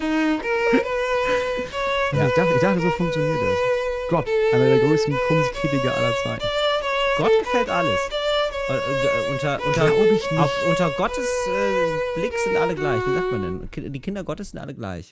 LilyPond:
\new Staff \with { instrumentName = "violin" } { \time 4/4 \tempo 4 = 141 dis'4 ais'4 b'2 | cis''4 b'4. ais'8 b'4~ | b'2 a'2 | b'4 cis''2 d''4 |
cis''4 a'8 b'8 cis''4 d''4 | cis''2~ cis''8 b'8 a'4 | cis''2 b'2~ | b'4 ais'4 fis'2 | }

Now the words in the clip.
Also Ja. ich, dachte, ich dachte, so funktioniert das. Gott, einer der größten Kunstkritiker aller Zeiten. Gott gefällt alles. Äh, Unter, unter, Glaub ich nicht. Auf, unter Gottes äh, Blick sind alle gleich. Wie sagt man denn? Die Kinder Gottes sind alle gleich.